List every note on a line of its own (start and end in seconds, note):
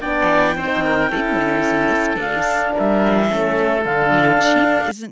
0.00 0.56 B3
0.00 0.55 D4
0.00 0.55 D5
0.00 2.18 G5
0.56 1.09 C4
0.56 1.10 D#4
0.56 0.83 C5
0.84 1.10 A#4
1.09 2.16 C#4
1.09 2.17 E4
1.09 2.73 A4
2.16 2.71 D4
2.16 3.26 D4
2.16 2.74 F5
2.73 3.27 A#4
2.73 3.84 E5
2.79 3.31 G3
3.27 3.85 A3
3.27 3.82 C#4
3.27 4.91 A4
3.84 4.37 D3
3.84 4.91 D4
3.84 4.91 F5
4.37 4.91 D4